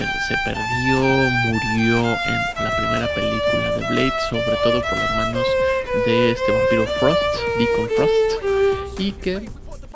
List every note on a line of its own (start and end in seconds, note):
0.00 0.51 G5
0.54 1.02 A5
1.02 1.52 G5
1.52 1.77 A5
1.77 2.03 G5
2.03 2.54 F5
2.55 3.02 E5
3.02 3.78 D5
3.81 4.32 E5
4.33 4.83 D5
4.83 5.33 E5
5.33 5.84 C5
5.86 6.35 B4
6.35 6.86 C5
6.86 7.36 D5
7.37 7.87 A#4
7.88 8.39 A4
8.41 8.92 G4